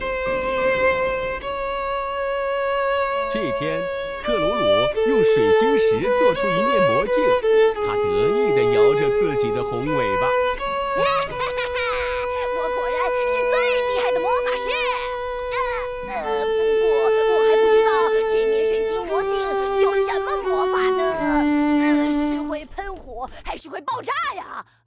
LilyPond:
\new Staff \with { instrumentName = "violin" } { \time 4/4 \tempo 4 = 85 c''2 cis''2~ | cis''2 d''4 a'4~ | a'8 b'8 cis''4 b'8 a'8 gis'4~ | gis'2 b'4 cis''4 |
b'1~ | b'2. a'4~ | a'2. g'4~ | g'4 fis'4 d'2 | }